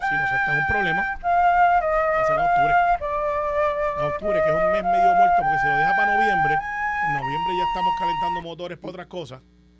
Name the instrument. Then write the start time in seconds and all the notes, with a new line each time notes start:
flute
0.00 G5
1.22 F5
1.80 D#5
2.37 F5
3.00 D5
4.21 D#5
4.82 F5
5.41 G5
6.59 G#5
7.20 A#5